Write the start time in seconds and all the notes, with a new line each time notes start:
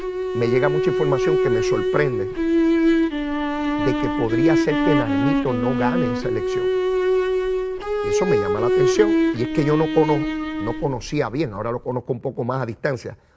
0.00 F#4
2.36 E4
3.10 D4
4.29 E4
4.68 D4
5.05 C#4
5.48 B3
6.22 F#4
7.81 G#4
8.57 F#4
8.95 E4
9.35 D#4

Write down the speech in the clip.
me llega mucha información que me sorprende de que podría ser que Narmito no gane esa elección. Y eso me llama la atención. Y es que yo no, no conocía bien, ahora lo conozco un poco más a distancia,